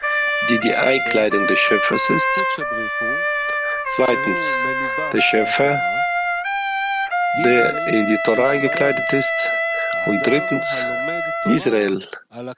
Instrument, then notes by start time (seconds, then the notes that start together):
trumpet
0.02 D5
0.60 F5
1.30 D5
1.92 C5
2.59 D5
3.84 C5
5.16 F5
6.44 G5
7.10 F5
7.73 E5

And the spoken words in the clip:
die die Einkleidung des Schöpfers ist. Zweitens der Schöpfer, der in die Torah eingekleidet ist. Und drittens Israel,